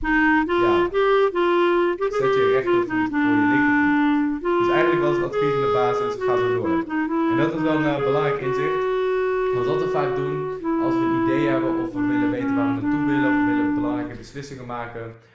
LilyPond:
\new Staff \with { instrumentName = "clarinet" } { \time 4/4 \tempo 4 = 136 dis'4 f'4 g'4 f'4~ | f'8 g'16 gis'16 g'4 f'8 dis'8 d'4~ | d'2 f'2 | gis'2 fis'4 e'8 dis'8 |
e'4 dis'4 gis'4 fis'4~ | fis'1 | e'2. d'4 | cis'4 d'2. | }